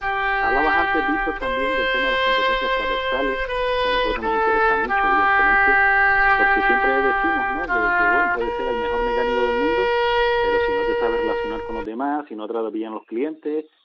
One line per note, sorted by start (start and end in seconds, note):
0.01 1.40 G4
1.40 3.48 C5
3.48 4.17 B4
4.21 4.88 A4
4.88 7.67 G4
7.67 8.37 F4
8.39 11.85 A#4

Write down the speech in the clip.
Hablabas antes, Víctor, también del tema de las competencias transversales, que a nosotros nos interesa mucho, evidentemente porque siempre decimos, ¿no? Que, bueno, puede ser el mejor mecánico del mundo, pero si no te sabes relacionar con los demás, si no tratas bien los clientes,